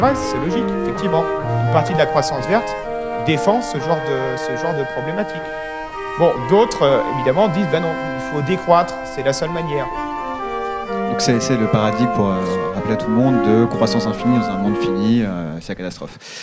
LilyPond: <<
  \new Staff \with { instrumentName = "flute" } { \time 4/4 \tempo 4 = 127 gis'4 dis''2 f''4 | g''4 gis''4 f''2 | g''1~ | g''8 ais''2 a''4 g''8~ |
g''1 | a''2 g''4 f''4 | e''4 f''4 cis''4 dis''4 | f''4 dis''4 f''4 ais'4 | }
  \new Staff \with { instrumentName = "viola" } { \time 4/4 dis'4. f'8 g'4 ais'4~ | ais'4 c''4 ais'2~ | ais'1~ | ais'8 dis''4 c''2~ c''8~ |
c''1~ | c''4 d''2. | c''2 ais'4 gis'8 fis'8 | f'4 ais'4 c''4 f'4 | }
  \new Staff \with { instrumentName = "trombone" } { \time 4/4 c'4 ais4 dis'4. d'8 | dis'2. d'4 | dis'1~ | dis'8 g'2 f'4 e'8~ |
e'1 | f'2 g'4 ais'4 | g'4 f'2 dis'4 | cis'2 c'4 cis'4 | }
  \new Staff \with { instrumentName = "double bass" } { \time 4/4 gis4 g4 dis4 ais,4 | dis4 gis4 ais2 | dis2.~ dis8 dis'8~ | dis'4. e'4 d'4 c'8~ |
c'1 | f'8 e'8 d'8 c'8 ais4 g4 | c'8 ais8 a4 ais4 c'4 | cis'4 g4 a4 ais4 | }
>>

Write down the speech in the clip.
vrai, c'est logique, effectivement. Une partie de la croissance verte défend ce genre de, ce genre de problématique. Bon, d'autres, euh, évidemment, disent ben non, il faut décroître, c'est la seule manière. Donc c'est le paradigme, pour euh, rappeler à tout le monde, de croissance infinie dans un monde fini, euh, c'est la catastrophe.